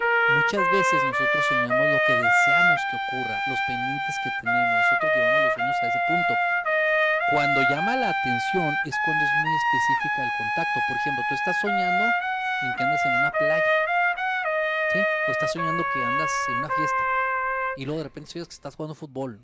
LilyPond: \new Staff \with { instrumentName = "trumpet" } { \time 4/4 \tempo 4 = 108 ais'4 c''4 d''4 dis''4 | f''4 g''2. | f''4 dis''4 f''2 | dis''4 f''4 g''2 |
gis''4 ais''4 gis''2~ | gis''4 f''4 fis''4 f''4 | dis''4 f''8 fis''8 dis''2 | cis''2 c''2 | }